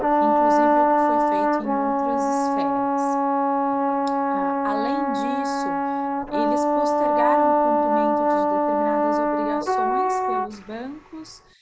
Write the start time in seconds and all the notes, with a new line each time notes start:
0.00 D4
1.62 C#4
6.27 D4
9.65 F#4